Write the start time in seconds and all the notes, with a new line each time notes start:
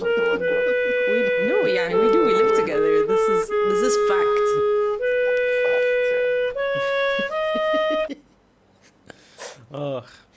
0.00 A#4
0.39 B4
1.90 A4
2.71 G#4
3.05 A4
3.48 G#4
4.99 B4
6.55 C#5
7.29 D#5